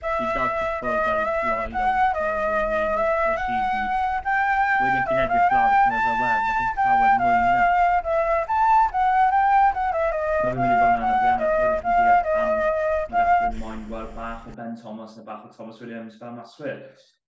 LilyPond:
\new Staff \with { instrumentName = "flute" } { \time 4/4 \tempo 4 = 142 e''2 dis''4 e''4 | fis''4 dis''2 e''4 | fis''2 g''2 | e''8 f''8 g''4 a''2 |
g''4 f''2 e''4 | a''4 fis''4 g''4 fis''8 e''8 | dis''4 f''4 fis''4 dis''4 | f''4 dis''2 f''4 | }